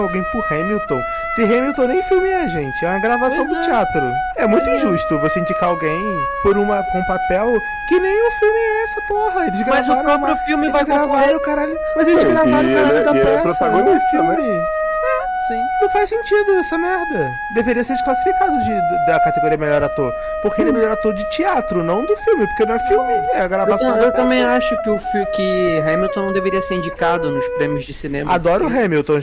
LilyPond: \new Staff \with { instrumentName = "flute" } { \time 4/4 \tempo 4 = 69 dis''4 e''4 fis''4 gis''4 | fis''4 e''8 dis''4 cis''4 fis''8~ | fis''8 gis''2 fis''4.~ | fis''8 cis''4 dis''4 e''4 fis''8~ |
fis''8 dis''4 fis''4 gis''4.~ | gis''8 fis''4 f''4 dis''4.~ | dis''4. gis''8 fis''4 e''4 | dis''8 e''16 fis''16 dis''4 cis''4 b'4 | }